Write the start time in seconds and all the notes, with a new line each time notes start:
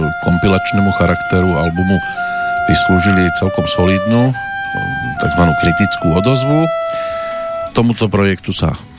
0.00 F5
1.74 G5
2.15 F5
3.42 D5
4.32 G5
5.15 F5
5.99 E5